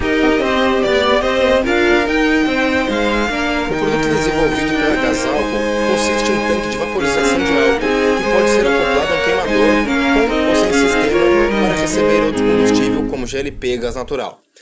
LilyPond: <<
  \new Staff \with { instrumentName = "violin" } { \time 4/4 \tempo 4 = 146 dis''2 d''4 dis''4 | f''4 g''2 f''4~ | f''4 g''2.~ | g''4 gis''2.~ |
gis''4 f''4 fis''4 gis''4~ | gis''4 f''4 fis''4 gis''4 | f''4 dis''4 f''4 cis''4 | dis''4 c''4 gis'2 | }
  \new Staff \with { instrumentName = "violin" } { \time 4/4 ais'4 c''4 d''4 c''4 | ais'2 c''2 | ais'1 | c''1~ |
c''4 gis'4 ais'4 gis'4 | c''4 cis''2 c''4 | ais'4. gis'4. ais'4~ | ais'4 gis'4 dis'2 | }
  \new Staff \with { instrumentName = "viola" } { \time 4/4 g'1 | f'4 dis'2. | d'4 dis'2.~ | dis'1~ |
dis'4 cis'2 dis'4 | gis'2 ais'4 dis'4 | cis'4 dis'4 cis'8 dis'8 f'4 | dis'2 c'2 | }
  \new Staff \with { instrumentName = "cello" } { \time 4/4 dis'4 c'4 b4 c'4 | d'4 dis'4 c'4 gis4 | ais4 dis2 dis'8 d'8 | c'8 ais8 gis2.~ |
gis4 cis'8 c'8 ais4 c'4 | gis4 cis'8 c'8 ais4 gis4 | ais4 c'4 cis'8 c'8 ais8 gis8 | g8 dis8 gis4 gis,2 | }
>>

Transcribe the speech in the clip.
da tecnologia pelo custo. O produto desenvolvido pela Gasálcool consiste em um tanque de vaporização de álcool que pode ser acoplado a um queimador com ou sem sistema para receber outro combustível como GLP e gás natural.